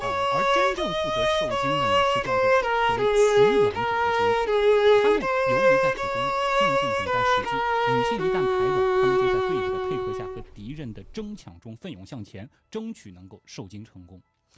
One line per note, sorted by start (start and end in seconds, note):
0.00 0.74 C#5
0.77 1.50 D#5
1.50 2.24 C#5
2.26 2.62 C5
2.62 2.97 A#4
2.97 3.71 G#4
3.74 4.46 A#4
4.46 5.20 G#4
5.21 5.95 C5
5.97 7.06 C#5
7.06 7.43 B4
7.44 8.18 A#4
8.18 10.40 F#4